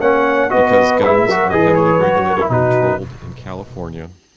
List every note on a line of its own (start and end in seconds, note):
0.00 0.50 A#3
0.00 0.49 C#4
0.00 0.51 C#5
0.00 0.50 F#5
0.49 1.01 B3
0.49 0.99 F#4
0.49 1.25 B4
0.49 1.00 D#5
1.04 1.26 G#3
1.04 1.29 E4
1.04 1.49 E5
1.25 1.51 F#3
1.25 1.51 F#4
1.25 1.50 A#4
1.49 2.01 E3
1.49 2.00 G#4
1.49 2.26 B4
1.49 1.74 D#5
1.74 2.49 C#5
2.00 2.49 F#3
2.00 2.38 F#4
2.27 2.51 A#4
2.40 2.50 E4
2.49 2.99 B2
2.49 3.00 D#4
2.49 3.01 F#4
2.49 3.02 B4